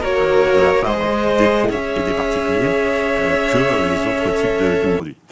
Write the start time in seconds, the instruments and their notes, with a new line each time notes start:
0.00 cello A#3, viola F#4, violin A#4 C#5
0.84 cello G#3, viola G#4, violin C5 D#5
1.68 cello C#4, violin C#5 E5
4.18 viola A4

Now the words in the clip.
de la part des pros et des particuliers que les autres types de, mmh. produits.